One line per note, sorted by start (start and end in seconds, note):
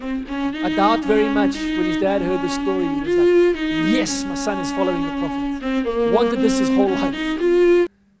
0.00 0.24 C4
0.28 0.53 C#4
0.53 1.02 D#4
1.02 1.53 C#4
1.54 2.04 D#4
2.04 3.05 C#4
3.05 3.54 F4
3.54 4.05 D#4
4.07 5.59 C#4
5.61 5.85 C4
5.85 6.34 A#3
6.34 6.85 C4
6.87 7.13 C#4
7.13 7.38 D#4
7.39 7.87 F4